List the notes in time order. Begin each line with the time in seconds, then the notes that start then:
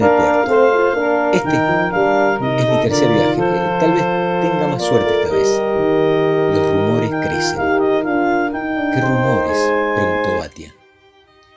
0.00 A#3 D4 A#4 F5
0.46 A3 C4 C5
0.73 F4
0.92 A#3 D4 A#4
1.44 D#3 D#4 G5
1.67 F3
1.90 G3 D4 F5
2.39 C3 D#4 D#5
2.66 A4
2.87 D3 F4 A#4 D5
3.15 D#3
3.35 F3 A4 C5
4.78 A#3 A#4 D5
5.03 A3
5.29 G3 G4 D#5
5.75 D#3
7.08 D#4 G5
7.31 F4
7.56 D#4 G4 F5
7.79 D#5
8.03 D4 F4 F5
8.52 D#4 G5
8.76 D4
9.00 C4 C5
9.24 A#3
9.47 G#3 G#5